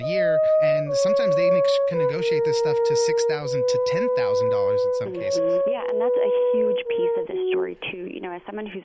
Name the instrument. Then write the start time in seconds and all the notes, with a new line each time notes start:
horn
0.00 D#5
0.86 C#5
1.92 B4
2.12 A#4
3.41 B4
5.14 C#5
5.79 B4
6.85 A#4
7.29 F#4